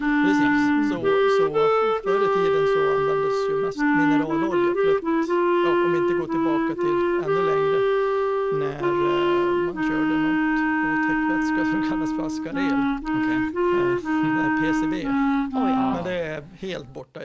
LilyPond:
\new Staff \with { instrumentName = "clarinet" } { \time 4/4 \tempo 4 = 120 d'2 g'4 a'4 | g'2.~ g'8 d'8~ | d'8 e'8 f'8 g'8 e'8 f'4.~ | f'8 e'4 f'4 g'4.~ |
g'4. f'2 dis'8~ | dis'1~ | dis'4 cis'4 dis'4 f'4 | dis'2 cis'4 c'4 | }